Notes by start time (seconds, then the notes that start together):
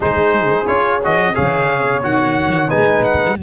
0.00 G#3 D#4 G#4 C5
0.66 C#4 F4 C#5
1.03 F#4 D#5
1.33 C#3 G#4 C#5 F5
2.03 D#3 F#4 F#5
2.69 G#3 D#4 B4 G#5
3.04 F#5